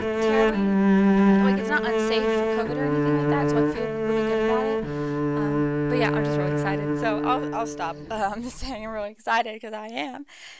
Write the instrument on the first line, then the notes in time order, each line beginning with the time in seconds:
cello
0.00 A3
0.53 G3
1.58 A3
2.67 D3
3.76 A3
4.83 D3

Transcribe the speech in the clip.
terribly like it's not unsafe for covid or anything like that so i feel really good about it um, but yeah, I'm just really excited. So I'll I'll stop um, saying I'm really excited because I am.